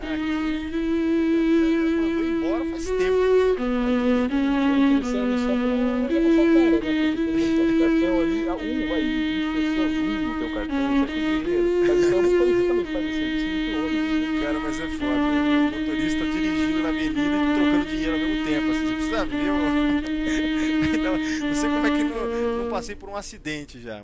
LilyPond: \new Staff \with { instrumentName = "viola" } { \time 4/4 \tempo 4 = 84 dis'4 e'2. | fis'4 b4 cis'4 b4~ | b8 e'4 dis'8 e'2 | dis'2. cis'8 dis'8 |
f'2 dis'2~ | dis'4 d'4 dis'2 | d'4 dis'2 d'4 | dis'2 d'4 ais4 | }